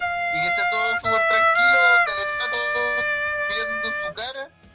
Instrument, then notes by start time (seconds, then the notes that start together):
trumpet
0.00 F5
1.04 E5
1.55 F5
2.05 D5